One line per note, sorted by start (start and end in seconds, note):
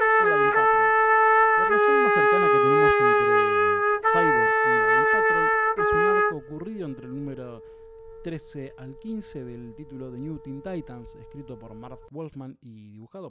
0.00 0.24 A4
0.24 0.53 G#4
0.54 1.69 A4
1.69 4.00 G#4
4.03 5.76 A4
5.77 6.33 G#4
6.33 12.08 A4